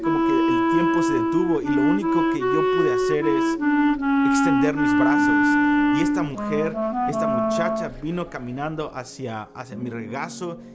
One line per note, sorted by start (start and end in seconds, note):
0.00 1.58 E4
1.61 1.99 D4
1.99 2.38 E4
2.38 3.17 F#4
3.18 3.57 E4
3.57 3.97 D4
3.97 4.73 C#4
4.73 6.31 D4
6.31 6.71 G#3
6.72 6.92 A3
6.92 7.11 B3
7.11 7.89 A3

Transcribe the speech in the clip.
como que el tiempo se detuvo y lo único que yo pude hacer es extender mis brazos. Y esta mujer, esta muchacha vino caminando hacia, hacia mi regazo